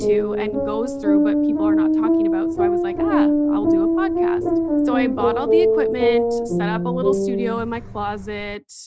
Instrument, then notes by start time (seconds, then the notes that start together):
tuba
0.00 G#3
0.52 C#4
1.04 D4
1.55 D#4
2.03 E4
2.57 F4
2.97 E4
3.09 D4
3.63 E4
4.15 F4
4.45 E4
4.67 D4
4.90 C4
5.19 A#3
5.45 A3
5.99 A#3
6.49 F3
7.01 G3